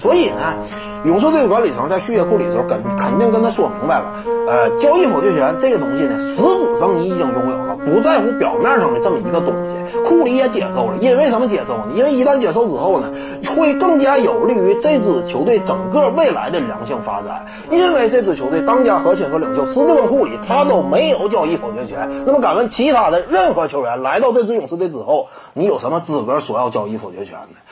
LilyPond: \new Staff \with { instrumentName = "bassoon" } { \time 4/4 \tempo 4 = 85 gis,4 gis2 f4 | g4 gis4 ais4 c'4 | cis'4 ais4 c'4 cis'4 | ais4 f4 ais8 gis8 fis4 |
gis2 cis4 cis'4 | ais4 f4 fis4 gis4~ | gis4 cis4 cis'4. c'8 | ais8 gis8 fis4 gis4 cis4 | }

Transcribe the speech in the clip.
所以呢，勇士队管理层在续约库里的时候，跟肯定跟他说明白了。呃，交易否决权这个东西呢，实质上你已经拥有了，不在乎表面上的这么一个东西。库里也接受了，因为什么接受呢？因为一旦接受之后呢，会更加有利于这支球队整个未来的良性发展。因为这支球队当家核心和领袖斯蒂芬库里他都没有交易否决权，那么敢问其他的任何球员来到这支勇士队之后，你有什么资格索要交易否决权呢？